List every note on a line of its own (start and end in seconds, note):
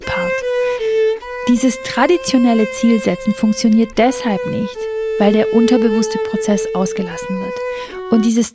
0.03 0.41 C5
0.41 0.78 B4
0.78 1.17 A4
1.21 1.56 B4
1.56 3.93 C5
3.95 4.74 B4
4.74 7.09 A4
7.09 7.88 B4
7.91 8.29 F#4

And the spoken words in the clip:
Part. Dieses traditionelle Zielsetzen funktioniert deshalb nicht, weil der unterbewusste Prozess ausgelassen wird. Und dieses